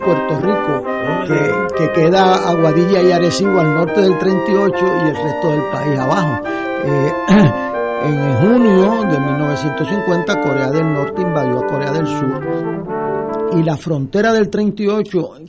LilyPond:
<<
  \new Staff \with { instrumentName = "trumpet" } { \time 4/4 \tempo 4 = 140 c''4 d''4 dis''4 f''4 | dis''4 d''2 dis''4 | f''4 g''8 gis''8 ais''4 a''4 | ais''2 a''4 g''4 |
a''2 g''2 | a''8 g''16 a''16 g''2 a''4 | f''4 e''4 d''4 b'4 | a'4 g'4 fis'4 e'4 | }
  \new Staff \with { instrumentName = "horn" } { \time 4/4 g'2. c''4~ | c''4 b'2 c''4 | ais'2 c''2 | d''2.~ d''8 c''8~ |
c''4 d''2 c''4~ | c''4. d''8 c''8 ais'8 a'4~ | a'2.~ a'8 g'8~ | g'8 fis'8 e'4 d'2 | }
  \new Staff \with { instrumentName = "trombone" } { \time 4/4 dis'4 d'4 c'8 d'8 dis'8 f'8 | g'8 gis'8 d'4 g'2 | f'4 dis'8 f'8 g'4 f'4 | d'4 g'4 f'4 g'4 |
f'2. e'4 | f'2 e'2 | d'4 cis'4 d'2~ | d'8. c'16 b8 a16 g16 a2 | }
  \new Staff \with { instrumentName = "tuba" } { \time 4/4 c'4 b4 c'4 gis4 | g8 f8 g2 c'4 | d'4 dis'4 e'4 f'4 | ais4 g4 d'4 e'4 |
f'8 e'8 d'8 c'8 ais2 | a8 ais8 c'2 cis'4 | d'4 a8 g8 fis4 g4 | d4 e4 fis8 g8 a4 | }
>>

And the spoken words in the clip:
Puerto Rico, que, queda Aguadilla y Arecibo al norte del 38 y el resto del país abajo. Eh, en junio de 1950, Corea del Norte invadió a Corea del Sur y la frontera del 38